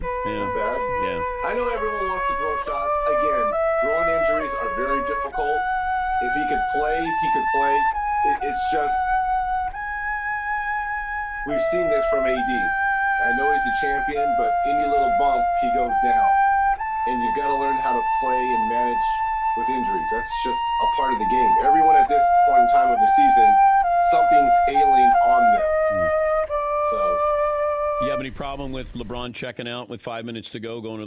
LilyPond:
\new Staff \with { instrumentName = "flute" } { \time 4/4 \tempo 4 = 68 b'2 cis''4 d''4 | e''4 cis''4 fis''2 | a''4 gis''8 fis''4. gis''4~ | gis''4 e''4 g''2 |
f''2 g''4 a''4~ | a''2. ais''4 | a''8 g''8 f''4 g''4 f''4 | g''8 f''8 dis''4 d''2 | }